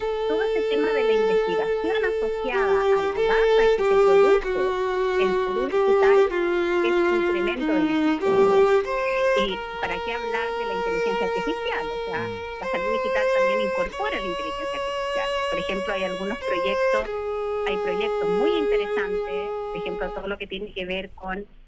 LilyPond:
\new Staff \with { instrumentName = "violin" } { \time 4/4 \tempo 4 = 95 a'1 | g'4 a'4 g'4 fis'4~ | fis'4 g'4 f'2 | dis'4 g'4 c''4 ais'4~ |
ais'1 | c''2 cis''2~ | cis''2 c''4 gis'4~ | gis'1 | }